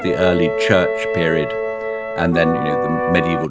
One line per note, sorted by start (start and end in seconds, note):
0.00 2.31 A3
0.00 2.31 A4
0.00 2.35 C#5
0.00 2.31 E5
2.31 3.45 B3
2.31 3.45 F#4
2.31 3.45 B4
2.31 3.45 D5